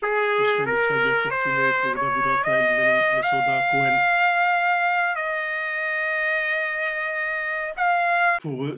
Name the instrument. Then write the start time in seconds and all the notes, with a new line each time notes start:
trumpet
0.02 G#4
0.66 A#4
1.30 C5
1.95 C#5
2.43 D#5
3.22 F5
5.15 D#5
7.76 F5